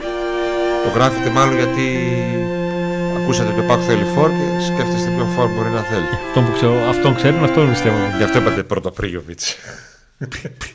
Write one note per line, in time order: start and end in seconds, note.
0.00 0.96 A#3
0.00 0.94 F4
0.00 0.95 D5
0.00 1.92 G5
0.94 1.91 C4
0.94 1.89 E4
0.94 6.69 C5
1.91 5.72 F3
1.91 6.19 F4
1.91 7.64 A5
5.73 6.20 F4
6.21 6.69 E4
6.21 6.69 G4
6.69 7.13 D4
6.69 7.15 F4
6.69 8.12 F5
7.13 7.61 C4
7.13 7.62 E4
7.63 8.11 B3
7.63 8.11 D4
7.63 8.59 G5
8.11 8.58 C#4
8.11 8.59 E4
8.11 8.59 E5